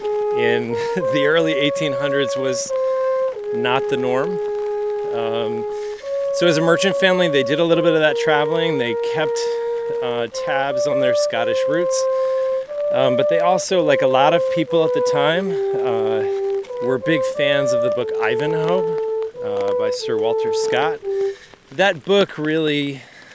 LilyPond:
\new Staff \with { instrumentName = "horn" } { \time 4/4 \tempo 4 = 90 gis'4 ais'8 c''8 cis''2 | c''4 gis'2.~ | gis'4 cis''2~ cis''8 c''8 | ais'2.~ ais'8 c''8 |
d''4 c''2 d''4~ | d''8 c''4. b'4 g'4~ | g'4 b'8 c''8 d''4 a'4~ | a'4 b'4 a'4. g'8 | }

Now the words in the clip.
in the early 1800s was not the norm. Um, so, as a merchant family, they did a little bit of that traveling. They kept uh, tabs on their Scottish roots. Um, but they also, like a lot of people at the time, uh, were big fans of the book Ivanhoe uh, by Sir Walter Scott. That book really